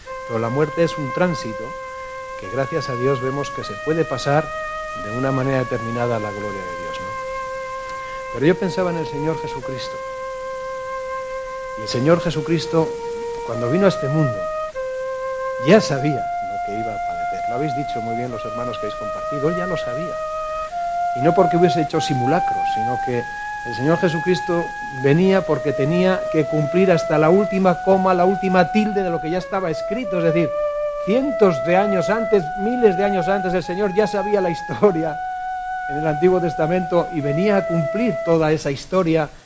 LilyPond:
\new Staff \with { instrumentName = "flute" } { \time 4/4 \tempo 4 = 50 c''2 cis''4 dis''4~ | dis''8 cis''8 c''2 ais'4 | c''2~ c''16 ais'4 dis''8.~ | dis''16 c''4 f''2 dis''8.~ |
dis''4~ dis''16 f''4 g''4 gis''8.~ | gis''4 dis''4 e''4 fis''4~ | fis''8 cis''16 e''16 d''4 e''4 fis''4 | gis''4 fis''2 e''4 | }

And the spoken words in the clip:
Pero la muerte es un tránsito que gracias a Dios vemos que se puede pasar de una manera determinada a la gloria de Dios. ¿no? Pero yo pensaba en el Señor Jesucristo. Y el Señor Jesucristo, cuando vino a este mundo, ya sabía lo que iba a padecer. Lo habéis dicho muy bien los hermanos que habéis compartido, él ya lo sabía. Y no porque hubiese hecho simulacros, sino que el Señor Jesucristo venía porque tenía que cumplir hasta la última coma, la última tilde de lo que ya estaba escrito. Es decir, cientos de años antes, miles de años antes, el Señor ya sabía la historia en el Antiguo Testamento y venía a cumplir toda esa historia